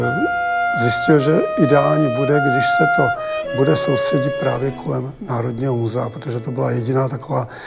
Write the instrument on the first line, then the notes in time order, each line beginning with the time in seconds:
clarinet
0.00 F5
1.16 D#5
2.31 F5
3.15 D#5
3.45 C#5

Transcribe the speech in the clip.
zjistil, že ideální bude, když se to bude soustředit právě kolem Národního muzea, protože to byla jediná taková